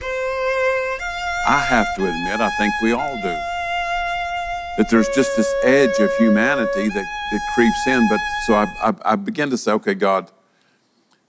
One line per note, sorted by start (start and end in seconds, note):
0.00 0.99 C5
0.99 1.97 F5
1.99 2.97 G#5
2.98 4.93 F5
4.93 6.89 C#5
6.89 8.85 G#5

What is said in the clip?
I have to admit, I think we all do that there's just this edge of humanity that, that creeps in. But so I, I, I begin to say, okay, God,